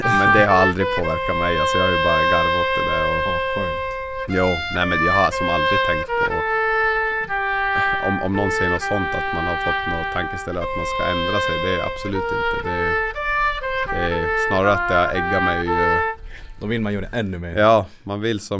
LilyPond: \new Staff \with { instrumentName = "oboe" } { \time 4/4 \tempo 4 = 119 g'4 a'8 b'8 c''2~ | c''1~ | c''8 f''4 d''4 c''4. | ais'8 a'2 g'4.~ |
g'8 a'4 g'2~ g'8~ | g'4 c''2. | ais'4 a'4 d''4 c''8 g'8 | a'4 f'4 g'4 a'4 | }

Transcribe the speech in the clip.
men det har aldrig påverkat mig, alltså jag har ju bara garvat åt det där och vad skönt Jo, nej men jag har som aldrig tänkt på om, om någon säger något sånt att man har fått något tankeställare att man ska ändra sig. Det är absolut inte. Det, det är snarare att det har äggat mig. Då vill man göra det ännu mer Ja, man vill som.